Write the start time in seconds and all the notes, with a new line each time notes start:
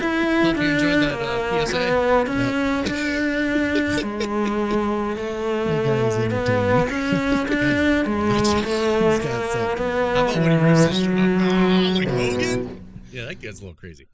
0.00 E4
0.55 D4
1.10 A#3
1.72 B3
2.26 C#4
2.87 D4
4.02 G#3
5.16 A3
6.30 B3
6.89 C#4
7.48 D4
8.05 G#3
8.64 A3
9.20 A#3
9.77 B3
10.34 E3
10.90 F#3
12.08 B2